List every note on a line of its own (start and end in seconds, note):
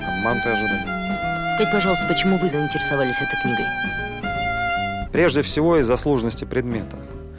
0.00 0.85 G5
0.86 2.51 F5
2.51 4.20 G5
4.23 5.07 F5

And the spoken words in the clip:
Обманутое ожидание. Скажите, пожалуйста, почему вы заинтересовались этой книгой? Прежде всего из-за сложности предмета.